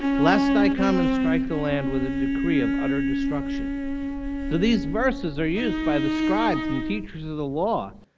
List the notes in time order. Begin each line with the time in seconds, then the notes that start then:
0.00 C#4
0.76 C4
1.48 C#4
5.55 D#4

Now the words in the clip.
lest I come and strike the land with a decree of utter destruction. So these verses are used by the scribes and teachers of the law